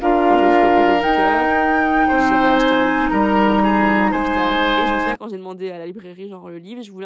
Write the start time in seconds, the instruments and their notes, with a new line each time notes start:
0.00 bassoon D4, clarinet F4, oboe A#4, flute F5
0.99 clarinet D#4, bassoon D#4, flute G5
2.07 bassoon C4, oboe C5
2.56 flute G#5
3.09 bassoon G3, oboe A#4, flute A#5
3.62 oboe G#4
4.11 bassoon G#3, oboe C5, flute G#5